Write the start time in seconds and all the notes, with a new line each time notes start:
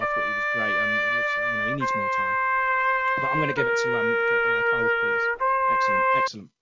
0.00 D5
1.80 C5
3.56 A#4
5.40 C5